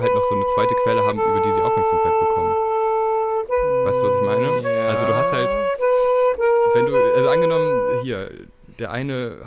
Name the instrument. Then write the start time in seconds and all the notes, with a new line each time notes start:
saxophone
0.00 B4
1.14 A4
3.48 B4
4.62 C#5
5.77 B4
6.37 A#4
6.90 B4